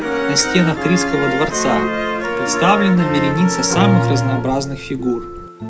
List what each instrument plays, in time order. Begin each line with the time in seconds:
0.00 double bass A#3, cello C#4, trumpet A#4, violin F#5
0.37 double bass C4, cello D#4
0.75 double bass C#4, cello F4, trumpet G#4, violin F5
1.11 trumpet A#4
1.50 double bass A3, cello F#4, trumpet C5, violin D#5
1.86 cello F4
2.20 double bass A#3, trumpet A#4, violin C#5
2.96 double bass F3, cello D#4, trumpet A4, violin C5
3.34 cello C#4, violin A#4
3.70 double bass A#2, trumpet F4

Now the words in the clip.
на стенах Критского дворца представлена вереница самых разнообразных фигур.